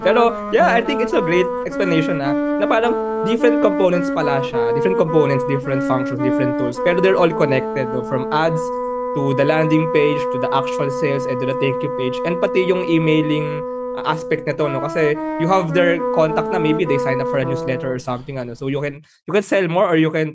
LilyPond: \new Staff \with { instrumentName = "bassoon" } { \time 4/4 \tempo 4 = 107 a8 gis8 fis8 a8 b4 cis'4 | d'4 a4 d'4 cis'8 b8 | ais4 b4 cis'4 d'4 | b4 a2 b4~ |
b1~ | b1~ | b2 e'4 dis'4 | cis'8 b8 a4 b4 e4 | }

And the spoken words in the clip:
Pero yeah, I think it's a great explanation na na parang different components pala siya. Different components, different functions, different tools. Pero they're all connected no? from ads to the landing page, to the actual sales, and to the thank you page. And pati yung emailing uh, aspect nito no kasi you have their contact na maybe they sign up for a newsletter or something ano so you can you can sell more or you can